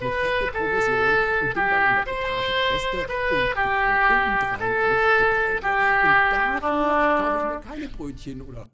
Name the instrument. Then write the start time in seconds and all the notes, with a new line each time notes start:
oboe
0.00 B4
0.53 A4
1.54 G4
2.06 C5
3.08 B4
3.55 G4
4.59 A4
5.62 G4
6.61 D4